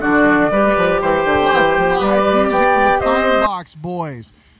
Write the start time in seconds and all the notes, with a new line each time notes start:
0.00 D3 D4 F#4 D5
0.50 G3 G4 B4
0.76 F3
1.01 E3 C5 G5
1.25 D3
1.53 E3
1.77 F3
1.99 G3 B4 D5
2.48 B3 D5 G5
3.00 C4 C5 D#5